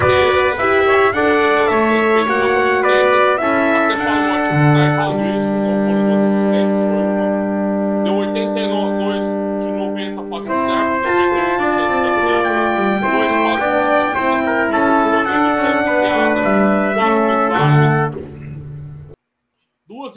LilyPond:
<<
  \new Staff \with { instrumentName = "trumpet" } { \time 4/4 \tempo 4 = 106 d''4 e''4 fis''4 e''4 | fis''4 d''4 e''4 fis''4~ | fis''4 g''2.~ | g''1~ |
g''2.~ g''8 a''8~ | a''2 g''2~ | g''2 a''4 fis''4~ | fis''4 e''2 fis''4 | }
  \new Staff \with { instrumentName = "trumpet" } { \time 4/4 b'4. cis''8 d''4 cis''4~ | cis''4 b'4 a'2~ | a'4 ais'2.~ | ais'1~ |
ais'2~ ais'8 c''4.~ | c''8 d''2~ d''8 c''4 | d''4 c''8 ais'8 a'2 | b'2 a'2 | }
  \new Staff \with { instrumentName = "horn" } { \time 4/4 fis'4 g'4 a'2 | fis'2 e'4 d'4~ | d'1~ | d'1~ |
d'2~ d'8 e'4 f'8~ | f'2. e'4 | d'4 e'2 d'4~ | d'2 cis'4 a4 | }
  \new Staff \with { instrumentName = "double bass" } { \time 4/4 b4 e'4 d'4 a4 | ais4 b4 cis'4 d'4 | d4 g2.~ | g1~ |
g2~ g8 c'4 f'8 | e'8 d'8 c'8 ais8 a8 g8 c'8 a8 | b4 c'4 cis'4 d'8 cis'8 | b8 a8 g4 a4 d4 | }
>>